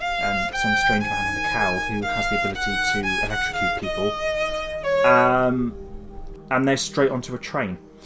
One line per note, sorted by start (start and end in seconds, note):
0.00 0.51 F5
0.52 1.00 G5
1.00 2.01 G#5
2.01 2.52 F5
2.55 3.03 F#5
3.03 3.28 G#5
3.30 3.53 F#5
3.53 3.78 F5
3.83 4.83 D#5
4.83 5.34 C#5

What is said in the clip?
Um, some strange man in a cowl who has the ability to electrocute people, um, and they're straight onto a train.